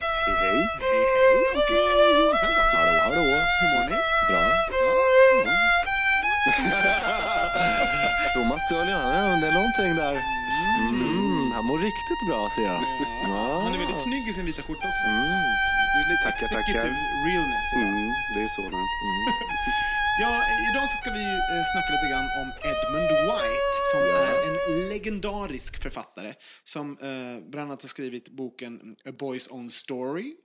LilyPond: \new Staff \with { instrumentName = "violin" } { \time 4/4 \tempo 4 = 77 e''4 c''4 d''4 e''4 | f''4 e''4 c''4 f''8 g''8 | gis''8 g''8 f''2 g''4~ | g''4 a''4 ais''2~ |
ais''2. g''4~ | g''4 gis''2. | ais''4 gis''2 fis''4~ | fis''4 dis''4 cis''2 | }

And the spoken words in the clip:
Hej, hej. Hej hej och eh, Johan Svensson. Hallå, hallå. Hur mår ni? Bra. Ja. Thomas döljer, ja, det är någonting där. Mm, han mår riktigt bra ser jag. Ja. Han är väldigt snygg i sin vita skjorta också. Du är lite Tackar, executive tackar. realness idag. Mm, det är så nu. Ja, idag ska vi ju eh, snacka lite grann om Edmund White som Ja. är en legendarisk författare som eh, bland annat har skrivit boken A Boy's Own Story